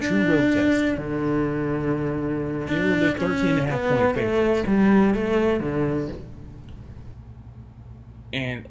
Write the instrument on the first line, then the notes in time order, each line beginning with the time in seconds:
cello
0.00 D4
0.97 D3
2.67 D4
3.17 C#4
3.70 B3
4.14 A3
4.66 G3
5.14 A3
5.60 D3